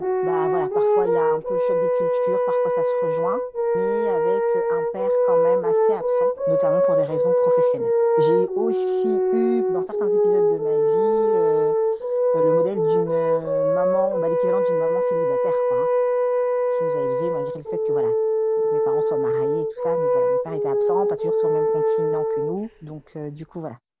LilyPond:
\new Staff \with { instrumentName = "horn" } { \time 4/4 \tempo 4 = 85 fis'4 gis'8 ais'8 b'2~ | b'4 ais'2 b'4 | a'8 b'8 cis''4 b'4 ais'4 | fis'2 gis'4 a'4~ |
a'4 b'4 a'8 b'8 cis''4 | b'1~ | b'4 a'2. | b'4 gis'4 a'2 | }